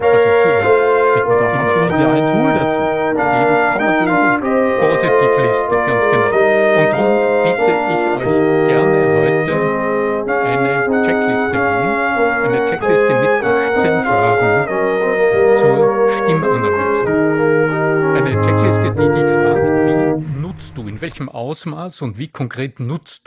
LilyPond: <<
  \new Staff \with { instrumentName = "trumpet" } { \time 4/4 \tempo 4 = 95 f''2 d''4 g''4~ | g''4 f''4 g''8 f''8 dis''4~ | dis''4 d''4 dis''4 f''4~ | f''4 dis''2.~ |
dis''16 f''4 fis''4 f''4. fis''16~ | fis''16 gis''4 fis''4 f''4 dis''8.~ | dis''4 cis''4 c''4 ais'4~ | ais'4 gis'4 ais'4 g'4 | }
  \new Staff \with { instrumentName = "horn" } { \time 4/4 cis''4 c''4 ais'2~ | ais'2. c''4~ | c''4 ais'2 c''4 | ais'8 f'8 g'2 gis'4~ |
gis'2.~ gis'16 ais'8.~ | ais'16 c''4 ais'4 gis'4 ais'8.~ | ais'2 gis'2 | g'4 dis'4 f'4 dis'4 | }
  \new Staff \with { instrumentName = "trombone" } { \time 4/4 ais'4 f'2 dis'4~ | dis'4 d'4 dis'8 f'8 g'4 | f'2 dis'2 | d'4 ais2 c'4~ |
c'16 cis'4 dis'4 cis'4.~ cis'16~ | cis'16 gis'4 cis'8 dis'8 f'8 dis'8 cis'8 c'16 | ais2 c'8 cis'8 dis'8 ais8 | dis'8 cis'8 c'4 ais2 | }
  \new Staff \with { instrumentName = "tuba" } { \time 4/4 ais4 a4 ais4 dis4 | dis'4 ais4 dis'8 d'8 c'8 ais8 | a4 ais8 gis8 g4 gis4 | ais4 dis2 gis4~ |
gis16 cis'4 c'4 cis'4 ais8.~ | ais16 gis4 ais8 c'8 cis'4 fis8.~ | fis16 g4.~ g16 gis4 dis4~ | dis4 gis,4 d4 dis4 | }
>>